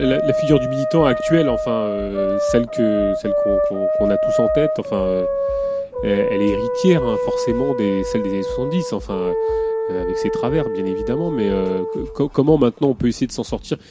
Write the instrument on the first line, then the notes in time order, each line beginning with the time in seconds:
horn
0.00 D#5
2.13 D5
2.67 D#5
3.23 D5
3.73 D#5
4.81 C#5
5.92 B4
9.09 A4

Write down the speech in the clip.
la, figure du militant actuel, enfin, celle que celle qu'on a tous en tête, enfin, elle est héritière hein, forcément des celle des années 70, enfin, avec ses travers, bien évidemment. Mais euh, co- comment maintenant on peut essayer de s'en sortir?